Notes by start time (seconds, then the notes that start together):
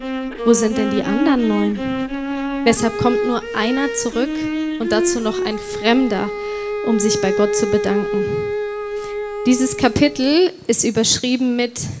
0.00 C4
0.38 A#3
0.71 C4
1.03 C#4
1.38 D#4
1.76 C4
2.08 C#4
2.76 G#4
3.41 A#4
4.12 D#4
4.83 F4
5.19 F#4
5.50 G#4